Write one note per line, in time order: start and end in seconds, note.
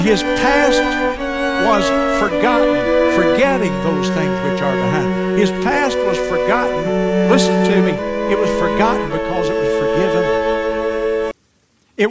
0.00 1.13 D4
0.00 1.17 B4
0.00 1.18 G5
0.07 1.14 B3
1.14 2.27 A#3
1.14 2.30 C#4
1.14 2.27 C#5
1.14 1.73 F#5
1.73 2.30 E5
2.27 3.43 B3
2.27 2.84 D4
2.27 3.41 B4
2.27 3.41 D5
2.84 3.41 E4
3.41 5.69 F#3
3.41 7.96 F#4
3.41 5.67 A#4
3.41 5.67 C#5
5.71 6.83 B3
5.71 6.84 B4
5.71 9.09 D5
6.83 7.96 F#3
6.83 7.97 A4
7.96 9.08 G#3
7.96 11.31 E4
7.96 9.09 B4
9.08 11.31 A3
9.08 11.31 A4
9.08 11.31 C#5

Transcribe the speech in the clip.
his past was forgotten, forgetting those things which are behind. His past was forgotten. Listen to me, it was forgotten because it was forgiven. It